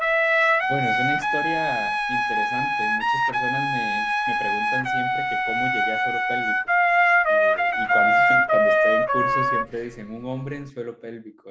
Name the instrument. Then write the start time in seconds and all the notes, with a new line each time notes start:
trumpet
0.00 E5
0.60 F#5
1.21 G#5
3.00 A#5
3.32 G#5
4.84 F#5
6.67 F5
7.25 D#5
7.57 F5
7.72 F#5
7.88 F5
8.48 D#5
9.07 C#5